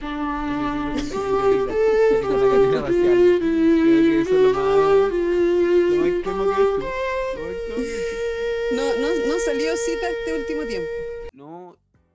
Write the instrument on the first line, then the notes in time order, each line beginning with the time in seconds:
viola
0.01 D4
1.12 G4
1.69 A4
2.22 G4
2.87 F4
3.40 E4
4.25 F#4
4.53 G4
5.09 F4
6.24 G4
6.81 C5
7.36 A#4